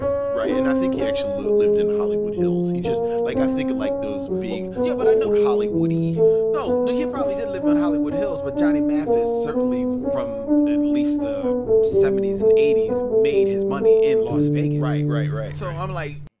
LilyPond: \new Staff \with { instrumentName = "tuba" } { \time 4/4 \tempo 4 = 126 cis'4 c'4 cis'4 gis4~ | gis4 f4 ais4 c'4 | cis'4 fis4 b8 a8 gis4 | e4 a4 b4 cis'4 |
d'4 cis'4 d'4 ais4 | b4 cis'4 d'4. cis'8 | b8 a8 g4 a4 b8 a8 | g4 a4 d2 | }